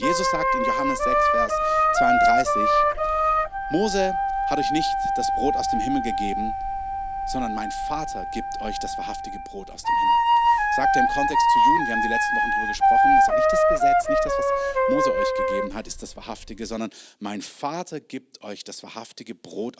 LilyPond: \new Staff \with { instrumentName = "flute" } { \time 4/4 \tempo 4 = 122 c''2 d''4 dis''4 | f''4 d''4 dis''4 g''4~ | g''1~ | g''1~ |
g''1 | ais''4. gis''8 g''8 gis''8 ais''4 | gis''2 g''4 dis''4 | f''8 dis''8 cis''4 c''2 | }